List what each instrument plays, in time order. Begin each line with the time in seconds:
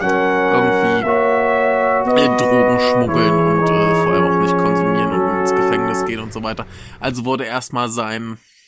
0.00 tuba F#3, trombone C#4, horn A#4, trumpet F#5
1.01 tuba A#3, trombone F#4, horn C#5, trumpet E5
2.04 tuba B3, horn B4, trumpet D#5
3.06 tuba E3, trombone E4, horn G#4, trumpet C#5
3.60 trombone D#4
4.07 tuba F3, trombone C#4
5.10 tuba F#3, horn F#4, trumpet A4